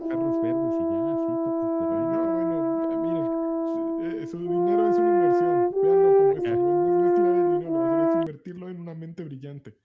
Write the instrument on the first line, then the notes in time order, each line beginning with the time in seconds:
horn
0.00 E4
4.44 F4
5.72 G4
6.37 F4
7.64 E4